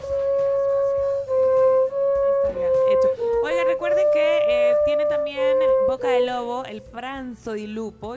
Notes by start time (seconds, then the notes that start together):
0.00 C#5
1.27 C5
1.89 C#5
2.53 C5
3.17 A#4
3.47 C5
3.80 D5
5.35 C5
5.99 B4